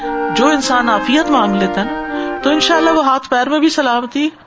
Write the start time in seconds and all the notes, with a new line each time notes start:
0.00 A#3 D4 A#4 G5
0.58 C4 D#4 C5 G#5
1.19 D4 F4 A#4 F5
1.81 D#4 G5
2.07 D4 F4
2.40 C4 G4 D#5
2.70 A#3 D5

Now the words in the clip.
جو انسان آفیت مانگ لیتا ہے نا، تو ان شاء اللہ وہ ہاتھ پیر میں بھی سلامتی